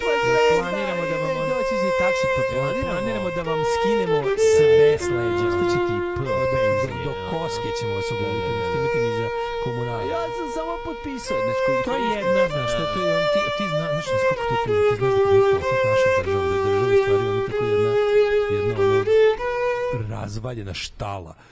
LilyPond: \new Staff \with { instrumentName = "violin" } { \time 4/4 \tempo 4 = 96 ais'4 c''2.~ | c''4. ais'4 a'16 g'16 a'4 | f'2 c''4 ais'4~ | ais'1~ |
ais'2 c''4 ais'8 c''8 | d''2~ d''8 c''8 ais'8 gis'8 | g'4 c''4 g'2 | gis'2 g'8 a'8 b'4 | }